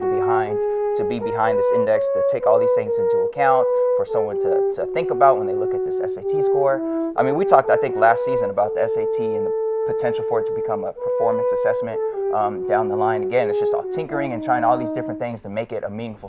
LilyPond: \new Staff \with { instrumentName = "horn" } { \time 4/4 \tempo 4 = 126 fis'4 gis'4. ais'8 b'4 | cis''4 b'4 ais'4 b'4~ | b'8 a'8 g'4 fis'2~ | fis'4 g'4 e'4 a'8 g'8 |
a'8 fis'8 b'4 a'2~ | a'2. b'4~ | b'4 a'8 g'8 fis'2 | gis'4 fis'8 e'8 dis'2 | }